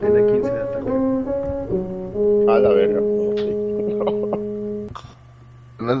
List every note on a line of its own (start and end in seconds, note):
0.01 0.42 G#3
0.42 0.84 C#4
0.85 1.25 C4
1.25 1.68 C#4
1.70 2.13 F#3
2.13 4.89 G#3